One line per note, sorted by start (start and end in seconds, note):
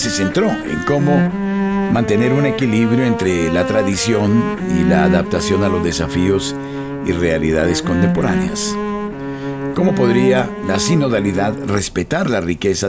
0.00 0.33 D4
0.33 0.66 D#4
0.68 0.98 F4
0.98 1.30 F3
1.30 1.95 G3
1.96 2.61 A3
2.62 3.27 A#3
3.27 3.92 C4
3.93 4.24 A#3
4.24 4.57 G#3
4.59 5.22 F#3
5.22 5.87 G#3
5.87 7.50 C#3
7.52 7.83 D#3
7.83 8.16 F3
8.19 8.48 F#3
8.48 9.11 G#3
9.11 9.76 C#3
9.76 10.41 G3
10.43 11.08 G#3
11.08 11.74 C#3